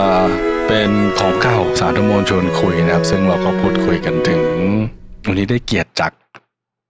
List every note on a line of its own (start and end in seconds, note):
0.00 0.38 C#4
0.00 0.82 E4
0.00 0.82 G#4
0.00 1.60 E5
0.38 0.78 B3
0.78 1.58 A#3
0.78 2.38 F#4
0.78 1.61 C#5
1.60 2.40 B3
1.60 3.21 B4
1.60 2.41 D#5
2.38 3.20 E3
2.38 3.18 G#4
2.38 4.00 C#5
3.20 4.00 F#3
3.20 3.61 F#4
3.20 4.00 A#4
3.62 4.01 E4
4.00 4.81 B2
4.00 4.81 D#4
4.00 4.80 F#4
4.00 4.81 B4